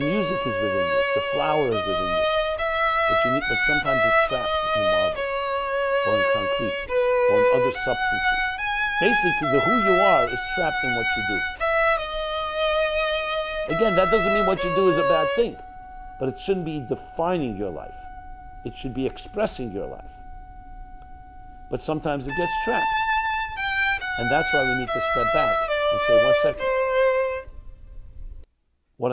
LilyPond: \new Staff \with { instrumentName = "violin" } { \time 4/4 \tempo 4 = 70 cis''2 dis''4 e''4 | fis''8 e''8 dis''4 cis''2 | b'4 fis''4 gis''4 e''4 | fis''4. e''8 dis''2 |
e''4 cis''4 fis''2~ | fis''1~ | fis''2 a''4. g''8 | fis''4 e''4 d''4 c''4 | }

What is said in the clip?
music is within you. The flower is within you. But, you need, but sometimes it's trapped in the marble or in concrete or in other substances. Basically, the who you are is trapped in what you do. Again, that doesn't mean what you do is a bad thing, but it shouldn't be defining your life. It should be expressing your life. But sometimes it gets trapped. And that's why we need to step back and say, one second. What